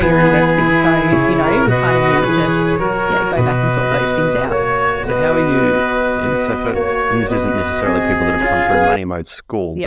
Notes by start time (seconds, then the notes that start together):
0.00 E3 B3 G#4 B4
0.57 E4
1.11 C#3 C#5
1.43 A#4
1.66 B2 F#4 B4 D#5
2.22 E3 G#4 C#5
2.78 F#3 F#4 A#4
3.35 B2 B4 D#5
3.89 B3
4.47 A#3 C#5
5.04 B3 B4 D#5
6.73 A#3 C#5
7.28 B3 B4 D#5
7.84 C4 G#4
8.40 C#4 F4 F5
8.70 B3 G#4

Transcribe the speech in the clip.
you're investing. So you know we kind of need to yeah go back and sort those things out so how are you so for and this isn't necessarily people that have come through money mode school, yep.